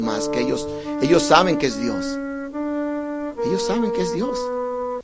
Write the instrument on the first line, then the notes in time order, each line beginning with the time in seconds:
bassoon
0.00 D3
0.83 D4
1.67 C#4
2.51 D4
3.36 A#3
4.19 B3